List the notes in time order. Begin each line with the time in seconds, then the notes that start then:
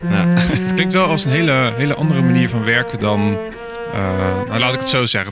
0.02 F3
0.49 F#3
1.02 G3
1.24 A3
1.50 A#3
2.00 F3
2.48 A#3
3.02 A3
3.53 A#3
4.01 B3
4.47 C4